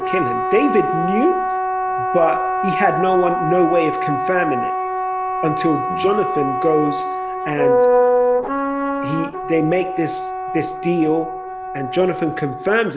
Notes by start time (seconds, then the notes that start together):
0.00 F#4
7.56 B3
8.47 C#4
9.32 F#4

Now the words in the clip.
kill him. David knew, but he had no one, no way of confirming it until mm-hmm. Jonathan goes and he they make this this deal and Jonathan confirms